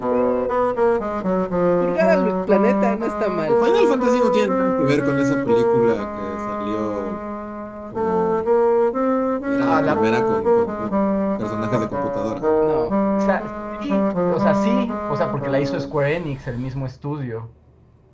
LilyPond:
\new Staff \with { instrumentName = "bassoon" } { \time 4/4 \tempo 4 = 121 b,4 b8 ais8 gis8 fis8 f4 | fis4 g4 gis4 ais4 | b4 c'4 cis'4 ais4 | gis1 |
a4 ais4 c'4 cis'4 | a4 ais8 gis8 g4 gis4 | cis4 dis4 g4 gis4 | g8 f8 g4 gis4 cis4 | }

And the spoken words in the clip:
eh, purgar al planeta no está mal. Final Fantasy no tiene nada que ver con esa película que salió como. que era Ah, la la- primera con, con personajes de computadora. No, O sea, sí, o sea, sí, o sea, porque la hizo Square Enix, el mismo estudio